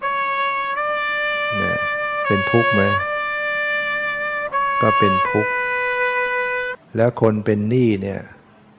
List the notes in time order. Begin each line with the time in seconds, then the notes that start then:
0.01 C#5
0.75 D5
2.24 C#5
2.98 D5
4.51 C#5
5.24 B4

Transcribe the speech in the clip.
เนี่ยเป็นทุกข์ไหมก็เป็นทุกข์แล้วคนเป็นหนี้เนี่ย